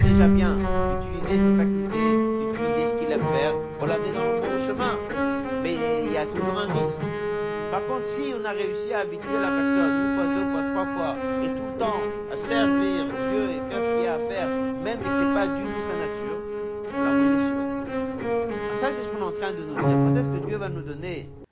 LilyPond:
\new Staff \with { instrumentName = "double bass" } { \time 4/4 \tempo 4 = 94 g4 fis4 g4 a4 | ais4 dis4 gis8 ais8 c'8 gis8 | cis'8 c'8 ais8 gis8 fis8 dis8 gis4~ | gis2~ gis8 cis'4.~ |
cis'4. c'4 gis4 cis'8~ | cis'8 c'4 ais4 c'4 cis'8~ | cis'8 gis2 cis'4. | c'8 ais8 gis2 cis4 | }